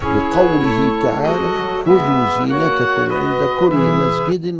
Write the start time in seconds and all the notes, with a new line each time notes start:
0.00 C#4 E4 G#4 C#5
0.30 B3
0.62 A3 A4
1.22 G#3 F#4 D#5
1.58 F#3
1.85 G#3 B3 B4 E5
2.46 A#3 F#4 C#5 F#5
3.08 B3 B4 D#5
3.70 E3 G#4 E5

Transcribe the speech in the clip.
لقوله تعالى خذوا زينتكم عند كل مسجد